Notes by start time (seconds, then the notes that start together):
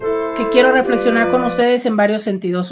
0.00 A3 E4 A4 C5
0.78 G3 F4 B4 D5
1.23 F3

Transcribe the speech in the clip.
que quiero reflexionar con ustedes en varios sentidos.